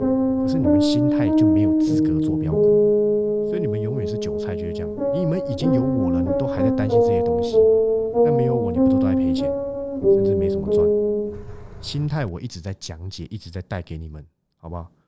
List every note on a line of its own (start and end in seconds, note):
0.00 0.62 C4
0.64 1.26 D4
1.26 1.87 D#4
1.87 2.49 D#3
2.50 4.97 G#3
4.97 5.60 C#4
5.62 6.24 C4
6.25 6.57 C#4
6.57 6.88 C4
6.88 7.51 A#3
7.51 8.13 A3
8.13 8.75 A#3
8.75 9.38 C4
9.38 10.00 C#4
10.02 10.64 G3
10.66 11.28 G#3